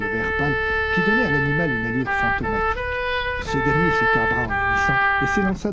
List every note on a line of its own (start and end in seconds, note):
0.00 2.05 A4
2.05 2.39 G4
2.43 2.75 A4
2.75 3.44 B4
3.46 4.48 A4
4.48 5.51 G4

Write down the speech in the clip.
le vert pâle qui donnait à l'animal une allure fantomatique. Ce dernier se cabra en hennissant et s'élança